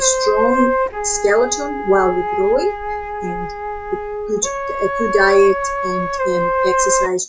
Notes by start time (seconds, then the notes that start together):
0.00 C5
0.91 G#4
4.43 C#5
6.18 C5